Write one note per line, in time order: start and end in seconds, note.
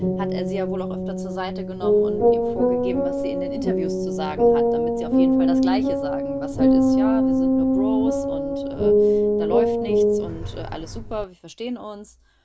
0.00 1.82 F#3
1.82 2.18 G#3
2.20 2.56 A#3
2.58 2.93 B3
2.93 3.64 C#4
3.64 4.37 F#3
4.37 5.11 A#3
5.11 5.83 C4
5.83 6.56 C#4
6.58 8.04 C4
8.04 8.77 C#4
8.79 9.50 G#3
9.50 9.86 A#3
9.86 10.23 G#3